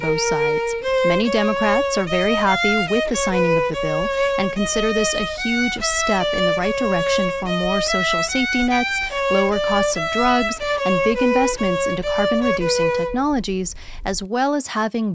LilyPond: \new Staff \with { instrumentName = "violin" } { \time 4/4 \tempo 4 = 145 ais'2 c''4 cis''4~ | cis''4 dis''4 f''4 dis''8 cis''8 | b'4 cis''2 dis''4~ | dis''4 fis''4 e''4 d''4 |
cis''2 dis''4 e''4 | fis''4 g''4 cis''4 d''4 | e''4. d''8 cis''4 b'4 | cis''4 d''4 cis''8 b'4. | }